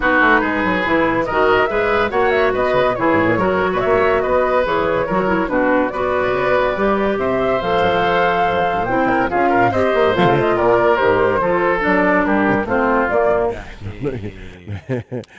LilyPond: <<
  \new Staff \with { instrumentName = "flute" } { \time 4/4 \tempo 4 = 142 b'2. dis''4 | e''4 fis''8 e''8 dis''4 cis''4~ | cis''4 e''4 dis''4 cis''4~ | cis''4 b'4 d''2~ |
d''4 e''4 f''2~ | f''4 g''4 f''4 dis''4 | f''8 dis''8 d''4 c''2 | d''4 ais'4 c''4 d''4 | }
  \new Staff \with { instrumentName = "oboe" } { \time 4/4 fis'4 gis'2 ais'4 | b'4 cis''4 b'4 gis'4 | ais'8. b'16 cis''4 b'2 | ais'4 fis'4 b'2~ |
b'4 c''2.~ | c''4. ais'8 gis'8 ais'8 c''4~ | c''4 ais'2 a'4~ | a'4 g'4 f'2 | }
  \new Staff \with { instrumentName = "clarinet" } { \time 4/4 dis'2 e'4 fis'4 | gis'4 fis'2 e'4 | fis'2. gis'4 | fis'8 e'8 d'4 fis'2 |
g'2 a'2~ | a'4 e'4 f'4 g'4 | f'2 g'4 f'4 | d'2 c'4 ais4 | }
  \new Staff \with { instrumentName = "bassoon" } { \time 4/4 b8 a8 gis8 fis8 e4 dis4 | gis4 ais4 b4 e4 | fis4 ais4 b4 e4 | fis4 b,4 b2 |
g4 c'4 f2~ | f4 c'4 cis'4 c'8 ais8 | a4 ais4 dis4 f4 | fis4 g4 a4 ais4 | }
>>